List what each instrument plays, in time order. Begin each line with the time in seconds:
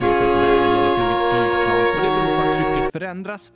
0.00 cello C#4, saxophone F4, violin G#4, oboe C#5
0.98 cello A#3, violin A#4
1.93 cello D#3, saxophone F#4